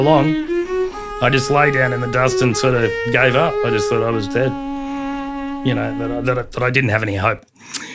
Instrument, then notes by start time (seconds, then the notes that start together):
viola
0.00 D#4
0.47 F4
0.65 F#4
0.92 G#4
2.27 F#4
2.51 G#4
2.75 A#4
3.17 G#4
4.09 C#4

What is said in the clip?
long, I just lay down in the dust and sort of gave up. I just thought I was dead, you know, that I, that I, that I didn't have any hope.